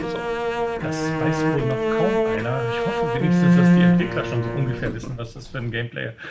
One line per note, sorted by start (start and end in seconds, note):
0.00 0.80 A#3
0.81 1.59 D#3
1.59 2.39 A3
2.40 3.20 A#3
3.20 4.00 F3
4.01 4.81 A#2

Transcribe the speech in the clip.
So. Das weiß wohl noch kaum einer. Ich hoffe wenigstens, dass die Entwickler schon so ungefähr wissen, was das für ein Gameplay